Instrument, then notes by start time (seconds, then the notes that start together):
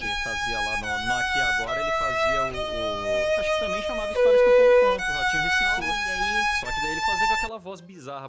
violin
0.00 G#5
0.83 F#5
1.67 E5
2.53 D#5
4.15 B4
4.98 F#5
5.81 G#5
6.65 A5